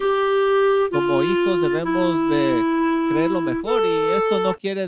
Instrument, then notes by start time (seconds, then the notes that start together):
clarinet
0.00 G4
0.90 F4
1.82 E4
3.64 A4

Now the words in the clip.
Como hijos debemos de creer lo mejor y esto no quiere